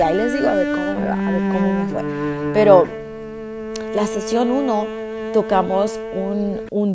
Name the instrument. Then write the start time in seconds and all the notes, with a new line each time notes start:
cello
0.02 D4
0.96 G3
1.89 D3
2.86 A3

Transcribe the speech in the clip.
ahí les digo a ver cómo me va, a ver cómo me fue. Pero la sesión 1 tocamos un, un